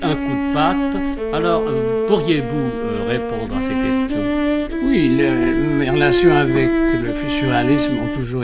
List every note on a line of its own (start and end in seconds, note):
0.00 1.17 C#4
1.17 2.34 A3
2.35 3.51 A#3
3.51 4.09 C4
4.09 4.67 D4
4.70 5.86 E4
5.86 6.44 F4
6.44 7.03 E4
7.05 8.22 D4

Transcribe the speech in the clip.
un coup de patte. Alors, euh, pourriez-vous euh, répondre à ces questions? Oui, mes relations avec le surréalisme ont toujours